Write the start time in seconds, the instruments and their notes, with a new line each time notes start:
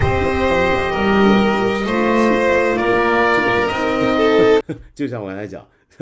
0.00 double bass C4, horn G4, violin C5, oboe D#5
0.91 double bass G3, violin A#4
1.84 double bass A3, horn F4, violin C5
2.76 double bass A#3, violin A#4, oboe D5
3.67 double bass C4, oboe D#5
3.74 horn D#4
4.17 violin A4